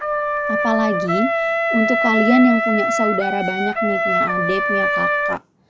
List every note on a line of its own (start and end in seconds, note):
0.00 1.07 D5
1.07 3.20 E5
3.20 3.74 F#5
3.75 4.28 E5
4.28 5.35 D5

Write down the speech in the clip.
Apalagi untuk kalian yang punya saudara banyak nih, punya adik, punya kakak.